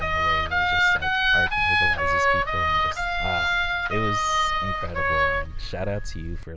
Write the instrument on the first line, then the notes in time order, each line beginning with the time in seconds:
oboe
0.00 D#5
0.50 F5
1.01 F#5
1.50 G#5
1.97 C#5
2.46 D#5
2.96 F5
3.89 D#5
4.94 C#5